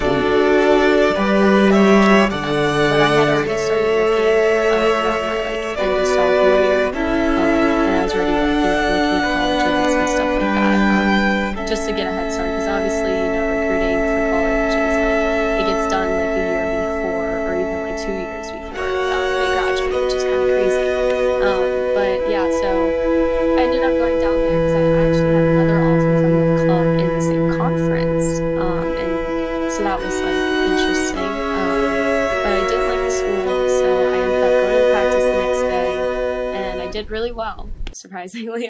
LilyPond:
<<
  \new Staff \with { instrumentName = "violin" } { \time 4/4 \tempo 4 = 52 d''4. e''8 fis''4 e''4~ | e''4 d''4 e''4 fis''4~ | fis''4 g''4 e''2~ | e''1~ |
e''16 fis''4 dis''2 gis''8.~ | gis''1~ | gis''2 fis''4 e''4~ | e''4 dis''2. | }
  \new Staff \with { instrumentName = "violin" } { \time 4/4 a'4 b'8 cis''8 d''4 cis''4~ | cis''4 b'4 a'2 | b'2 a'2~ | a'1~ |
a'16 cis''4 b'2~ b'8.~ | b'1~ | b'2. cis''4~ | cis''4 b'2. | }
  \new Staff \with { instrumentName = "viola" } { \time 4/4 fis'4 g'4 a'2~ | a'4 fis'4 e'4 d'4~ | d'2 cis'2~ | cis'1~ |
cis'16 fis'2. e'8.~ | e'1~ | e'2 fis'4 gis'4 | fis'1 | }
  \new Staff \with { instrumentName = "cello" } { \time 4/4 d'4 g4 d4 a4~ | a4 b4 cis'4 d'4 | b4 g4 a2~ | a1~ |
a16 ais4 b2 e'8.~ | e'4~ e'16 e2~ e8.~ | e4 e'4 dis'4 cis'4 | ais4 b2. | }
>>